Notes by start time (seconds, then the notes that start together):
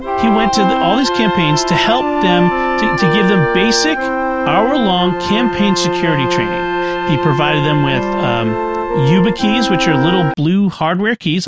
0.00 E4 G4 C5 G5
0.51 C4 E4
1.02 F4 A5
1.50 E4
1.98 D4 D5
2.48 C4
2.97 A#3 G5
3.94 C4 E4 C5
4.94 F3 F4 A5
7.90 G3
8.36 A3
8.87 A#3
9.37 C4 E4 G5
9.88 A#4